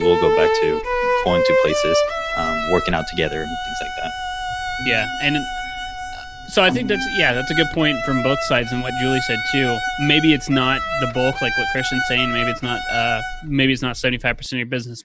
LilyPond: \new Staff \with { instrumentName = "violin" } { \time 4/4 \tempo 4 = 143 a'2 b'4 c''4 | d''4 e''2 fis''4~ | fis''1~ | fis''1~ |
fis''8 g''4 fis''4 e''4.~ | e''8 fis''2.~ fis''8~ | fis''4 e''4. fis''8 g''4 | fis''4 e''4 fis''2 | }